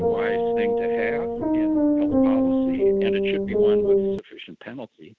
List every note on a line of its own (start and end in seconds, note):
0.00 1.40 A#3
1.41 1.74 D#4
1.74 2.09 D4
2.11 2.78 C4
2.78 3.48 G3
3.52 3.83 G#3
3.83 4.18 G3